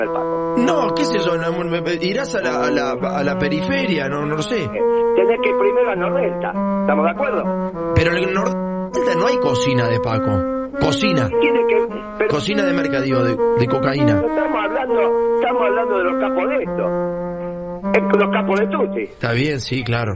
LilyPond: \new Staff \with { instrumentName = "bassoon" } { \time 4/4 \tempo 4 = 101 e1 | b,4 fis2 gis4 | ais4 b4 f4 g4 | gis8 fis8 e4 fis4 b4~ |
b4 c'4 cis'8 c'8 ais4 | gis4 cis'4 c'8 ais8 c'8 d'8 | dis'4 ais4 b4 c'4 | f2 g2 | }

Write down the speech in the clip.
el Paco? No, ¿qué es eso? irás a la, a la, a la periferia, no, no lo sé. Eh, tenés que ir primero a Nordelta, ¿estamos de acuerdo? Pero en Nordelta no hay cocina de Paco. Cocina. Tiene que, Cocina de mercadillo, de, de cocaína. estamos hablando, estamos hablando de los capos de esto. Los capos de Tutti. Está bien, sí, claro.